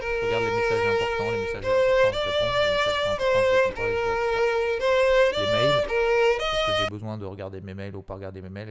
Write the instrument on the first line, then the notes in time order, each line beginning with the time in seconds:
violin
0.00 A#4
1.62 C5
2.12 D5
3.18 C5
3.75 A#4
4.79 C5
5.32 D5
5.88 A#4
6.39 D#5